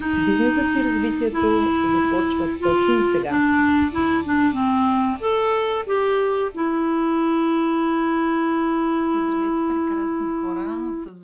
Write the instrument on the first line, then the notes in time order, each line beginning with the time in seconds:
clarinet
0.00 D#4
1.31 E4
2.59 F4
3.29 D4
3.91 E4
4.24 D4
4.52 C4
5.20 A4
5.86 G4
6.54 E4